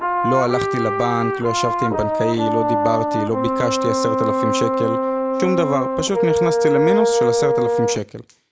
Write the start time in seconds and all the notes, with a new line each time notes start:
0.00 F4
0.49 G4
1.44 F4
1.93 D#4
2.37 D4
3.30 C4
6.12 A#3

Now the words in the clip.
לא הלכתי לבנק, לא ישבתי עם בנקאי, לא דיברתי, לא ביקשתי עשרת אלפים שקל, שום דבר, פשוט נכנסתי למינוס של עשרת אלפים שקל.